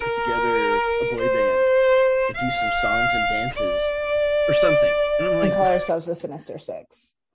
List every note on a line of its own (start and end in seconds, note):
0.00 1.17 A#4
1.18 2.34 C5
2.34 3.51 F5
3.55 5.89 D5